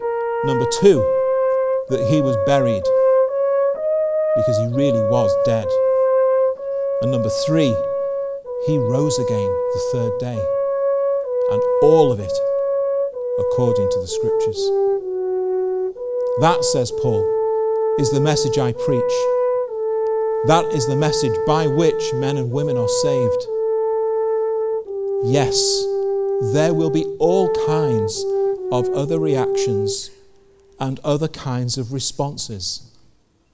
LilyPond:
\new Staff \with { instrumentName = "horn" } { \time 4/4 \tempo 4 = 64 ais'4 c''4 cis''4 c''8 cis''8 | dis''4 cis''4 c''4 cis''4~ | cis''4 b'2 cis''4 | b'4 cis''4 b'4 a'8 g'8 |
fis'4 b'4 a'2 | b'4 a'2. | b'4 a'4. g'4.~ | g'4 a'4 g'8 fis'8 g'4 | }